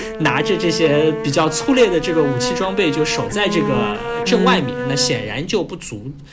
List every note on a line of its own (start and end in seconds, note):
0.00 1.31 A3
1.31 1.97 A#3
1.97 2.63 B3
2.64 3.30 A#3
3.31 3.95 G#3
3.95 4.26 A#3
4.26 4.59 F#3
4.59 5.25 B3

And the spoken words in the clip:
拿着这些比较粗劣的这个武器装备，就守在这个镇外面。那显然就不足，